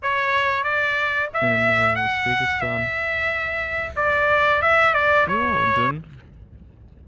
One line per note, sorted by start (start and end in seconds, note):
0.02 0.63 C#5
0.63 1.29 D5
1.33 1.95 E5
1.95 2.60 F#5
2.60 3.92 E5
3.96 4.62 D5
4.62 4.93 E5
4.93 5.26 D5
5.27 5.91 C#5